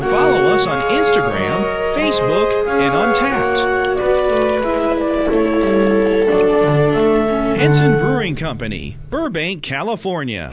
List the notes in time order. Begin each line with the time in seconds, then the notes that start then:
0.00 A#3 F#4 C#5 F#5
0.66 G#3 G#4 F5
1.31 F#3 A#4 D#5
1.98 G#3 G#4 C5
2.64 C#4 C#5 F5
2.97 B3
3.29 A#3 F#4 F#5
3.95 B4 D5
4.01 B3
4.29 A3
4.61 G#3 E4 E5
4.98 D5
5.30 A3 A4 C#5
5.61 G3
6.27 F#3 D4 D5
6.63 D3
6.93 A3 E5
7.29 C#4
7.57 D3 A3 F#5